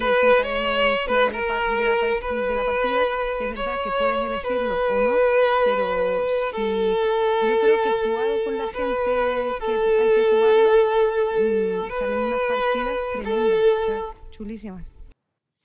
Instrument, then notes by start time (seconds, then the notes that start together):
violin
0.00 B4
0.43 C#5
1.07 B4
1.32 A#4
2.21 B4
3.56 C#5
4.43 B4
6.52 A4
8.73 B4
9.59 A4
11.89 B4
13.24 A4